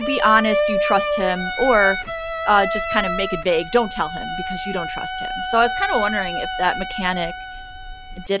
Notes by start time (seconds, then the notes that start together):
0.00 D5
1.34 F#5
2.06 E5
3.46 F#5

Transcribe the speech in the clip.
be honest, you trust him," or uh, just kind of make it vague. Don't tell him because you don't trust him. So I was kind of wondering if that mechanic did